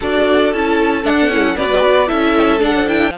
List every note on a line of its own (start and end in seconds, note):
0.00 0.53 D4
0.00 0.53 F#4
0.00 1.56 A4
0.00 0.53 D5
0.53 1.05 C#4
0.53 1.03 E4
0.53 1.05 A5
1.03 1.29 D4
1.03 1.28 D4
1.03 1.56 F#5
1.28 1.54 C#4
1.28 1.56 E4
1.56 2.10 B3
1.56 2.06 F#4
1.56 2.07 B4
1.56 2.08 D5
2.06 2.61 C#4
2.06 2.58 E4
2.06 3.11 A4
2.06 2.60 E5
2.58 2.84 D4
2.58 3.11 D4
2.65 2.88 F#5
2.86 3.11 E4
2.86 3.11 G5